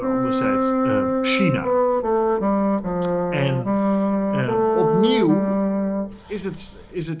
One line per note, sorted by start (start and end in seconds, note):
0.00 1.61 C4
1.61 2.02 B3
2.02 2.40 A3
2.40 2.80 G3
2.83 3.63 F3
3.63 4.44 G3
4.45 5.26 A3
5.26 6.07 G3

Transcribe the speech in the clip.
anderzijds uh, China. En uh, opnieuw is het, is het